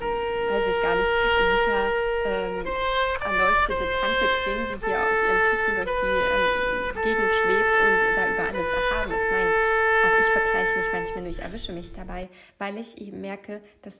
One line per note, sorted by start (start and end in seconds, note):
0.00 2.64 A#4
2.64 3.18 C5
3.20 3.69 D5
3.69 4.76 C5
4.82 5.86 A4
5.86 6.93 B4
6.95 8.53 A4
8.53 9.07 B4
9.09 11.23 A4